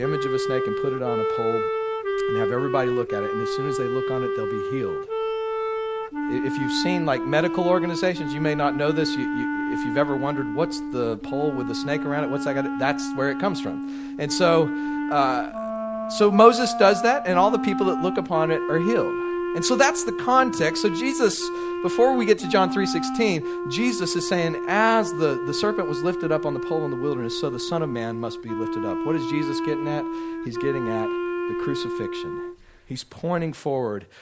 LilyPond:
\new Staff \with { instrumentName = "clarinet" } { \time 4/4 \tempo 4 = 59 g'4 a'4 g'8 fis'8 g'4~ | g'4 a'4 d'4 e'4 | d'2. cis'4~ | cis'2 d'4~ d'16 a8. |
ais4 c'4 f'2 | e'4 f'4 c'4 f'4~ | f'1 | e'2 f'2 | }